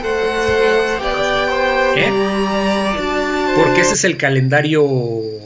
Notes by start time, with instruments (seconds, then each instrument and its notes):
0.00 cello A3, viola A4, violin C5 F#5
0.98 cello B3, viola G4, violin D5 G5
1.49 violin C5
1.97 cello G3, violin D5 A#5
2.96 cello D4, viola F#4, violin A5
3.47 violin C5